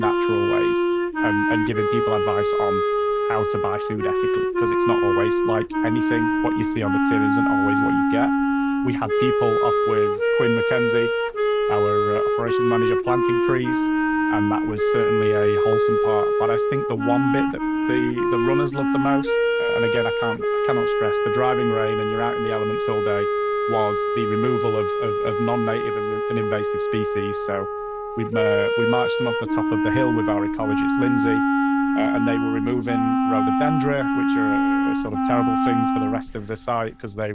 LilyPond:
\new Staff \with { instrumentName = "clarinet" } { \time 4/4 \tempo 4 = 53 f'4 dis'8 gis'2 fis'8 | f'4 dis'4 cis'2 | gis'4 ais'4 gis'4 fis'8 f'8 | dis'4 gis'2 cis'8 dis'8 |
f'8 cis'8 ais'4 gis'2~ | gis'1~ | gis'4 ais'4 dis'4 cis'4~ | cis'4 c'4 cis'4 c'4 | }